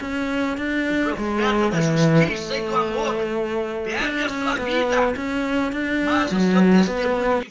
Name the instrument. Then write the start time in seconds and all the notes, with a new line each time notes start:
cello
0.00 C#4
0.57 D4
1.17 G#3
1.72 E3
2.28 A3
4.01 D4
4.28 C#4
4.57 B3
5.16 C#4
5.72 D4
6.30 F#3
6.86 B3